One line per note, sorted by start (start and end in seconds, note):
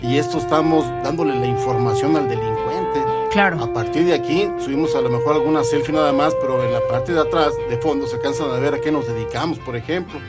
0.02 1.17 F4
1.17 2.34 G4
2.34 3.52 A4
3.53 4.71 F4
4.73 5.89 A#4
5.89 7.06 C5
7.07 9.40 A#4